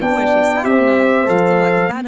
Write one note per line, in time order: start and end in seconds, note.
0.00 0.64 B3
0.00 0.62 D4
0.00 0.63 D5
0.00 0.64 G5
0.62 1.28 C4
0.62 1.26 G4
0.62 1.91 C5
0.62 1.29 E5
1.26 1.91 F3
1.26 1.90 A4
1.26 1.91 F5